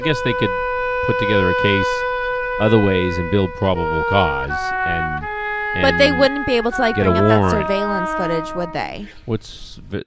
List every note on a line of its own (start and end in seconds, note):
0.00 3.70 B4
3.74 4.47 A#4
4.47 5.21 F#4
5.21 6.69 G#4
6.70 7.03 F#4
7.03 7.40 E4
7.40 8.89 D#4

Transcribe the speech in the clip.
guess they could put together a case other ways and build probable cause and. But they wouldn't be able to like bring up that warrant. surveillance footage, would they? What's vi-